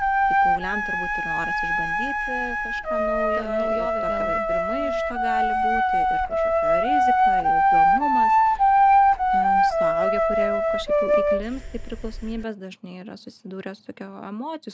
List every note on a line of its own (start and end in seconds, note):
0.00 0.57 G5
0.59 2.84 G#5
2.84 3.41 D#5
3.45 5.12 E5
5.12 6.26 F#5
6.29 6.84 E5
6.84 7.41 F#5
7.42 7.99 G5
7.99 8.56 A5
8.58 9.15 G5
9.17 9.43 F#5
9.43 9.70 G5
9.70 10.84 E5
10.86 11.43 D5